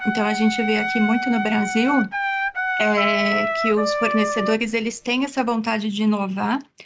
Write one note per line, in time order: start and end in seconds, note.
0.00 2.08 F#5
2.10 2.52 G5
2.54 2.96 F#5
2.96 3.76 E5
3.76 4.60 D5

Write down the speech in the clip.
Então a gente vê aqui muito no Brasil é, que os fornecedores eles têm essa vontade de inovar,